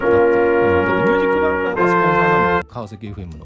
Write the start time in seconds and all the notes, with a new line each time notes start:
0.00 A#3 C#4 F4 A#4
0.86 F#3 A#4
1.74 F3 F4 A4 C5